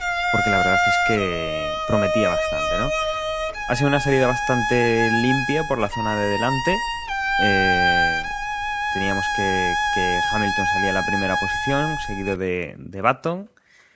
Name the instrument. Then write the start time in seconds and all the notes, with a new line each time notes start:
violin
0.00 F5
1.17 D#5
3.54 G#5
5.91 A#5
7.07 G5
8.24 G#5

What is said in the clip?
porque la verdad es que prometía bastante, ¿no? Ha sido una salida bastante limpia por la zona de delante. Eh, teníamos que, que, Hamilton salía a la primera posición, seguido de, de Baton.